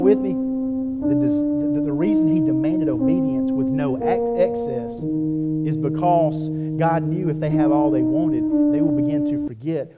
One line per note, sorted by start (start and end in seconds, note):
0.00 1.00 C4
1.01 1.99 D4
1.99 2.98 D#4
2.98 3.98 C4
4.00 4.98 A#3
4.98 7.48 D#3
7.49 8.49 D#4
8.49 9.48 D4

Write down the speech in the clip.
with me? The, the, the reason he demanded obedience with no ex- excess is because God knew if they have all they wanted, they will begin to forget